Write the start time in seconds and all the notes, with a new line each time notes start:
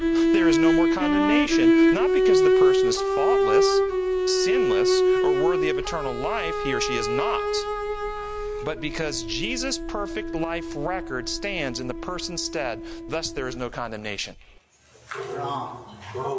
0.00 E4
0.99 D4
1.50 E4
1.96 F#4
2.96 G4
3.89 F#4
5.83 G#4
8.73 E4